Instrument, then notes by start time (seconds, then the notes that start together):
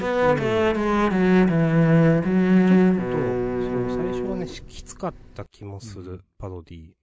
cello
0.00 B3
0.38 A3
0.75 G#3
1.11 F#3
1.48 E3
2.24 F#3
2.98 B2